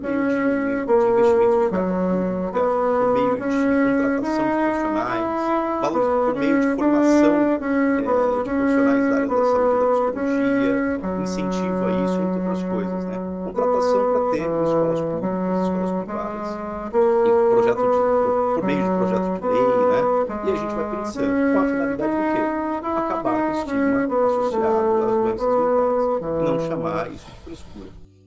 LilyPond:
\new Staff \with { instrumentName = "bassoon" } { \time 4/4 \tempo 4 = 71 cis'4 ais4 fis4 b4 | cis'4 dis'4 e'4 b8 cis'8 | d'4 cis'8 b8 cis'4 b4 | cis'4 fis2. |
b4 e4 fis4 gis4 | ais4 b4 fis4 b4 | gis4 cis'4 dis'4 e'8 dis'8 | cis'8 b8 a4 b4 e4 | }